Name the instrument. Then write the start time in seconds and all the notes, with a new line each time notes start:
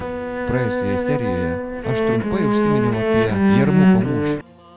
cello
0.00 B3
1.83 A3
2.23 G#3
2.93 A3
3.30 G3
3.65 F#3
4.03 D3